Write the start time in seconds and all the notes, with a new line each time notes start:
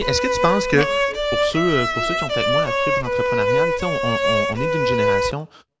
0.01 B4
0.75 C#5
1.14 D5
1.53 E5
2.29 D5
2.65 C#5
3.03 B4
3.79 C#5
4.55 B4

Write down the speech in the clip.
Est-ce que tu penses que pour ceux, euh, pour ceux qui ont peut-être moins la fibre entrepreneuriale, on, on, on, est d'une génération,